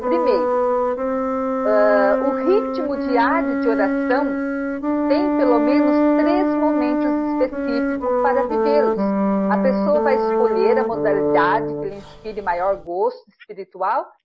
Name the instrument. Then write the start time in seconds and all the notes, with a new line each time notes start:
bassoon
0.00 B3
0.95 C4
2.91 C#4
4.81 D4
7.50 C#4
8.00 B3
8.48 A3
8.95 G3
9.91 A3
10.90 D3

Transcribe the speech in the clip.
Primeiro, uh, o ritmo diário de oração tem pelo menos três momentos específicos para vivê-los. A pessoa vai escolher a modalidade que lhe inspire maior gosto espiritual